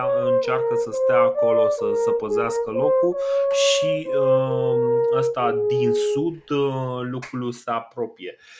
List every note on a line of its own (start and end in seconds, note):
0.00 0.21 C#5
0.21 0.43 C5
0.43 0.88 A#4
0.90 1.34 C5
1.34 1.77 D5
1.77 2.22 A#4
2.26 2.44 G#4
2.44 2.67 A#4
2.72 3.11 C5
3.11 4.01 C#5
4.04 4.47 C5
4.47 5.36 A#4
5.39 6.29 G#4